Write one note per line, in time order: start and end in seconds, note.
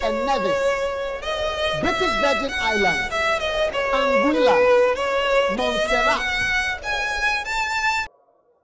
0.00 1.22 C#5
1.22 1.83 D#5
1.83 2.45 E5
2.48 3.10 F#5
3.11 3.39 E5
3.39 3.70 D#5
3.72 4.33 C#5
4.33 4.95 B4
4.95 5.57 C#5
5.58 5.87 D#5
5.87 6.16 E5
6.16 6.78 F#5
6.83 7.44 G#5
7.44 8.06 A5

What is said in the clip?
and Nevis, British Virgin Islands, Anguilla, Montserrat.